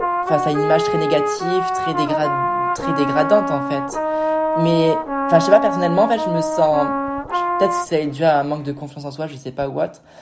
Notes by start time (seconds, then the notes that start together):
0.00 F4
0.26 F#4
0.54 G#4
1.39 F#4
1.94 F4
2.07 D#4
2.22 F4
2.80 C#4
3.94 D#4
5.05 C#4
6.15 D#4
6.70 C#4
7.31 F4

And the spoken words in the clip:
face à une image très négative, très dégrad très dégradante en fait. Mais enfin, je sais pas personnellement en fait, je me sens peut-être que c'est dû à un manque de confiance en soi, je sais pas what,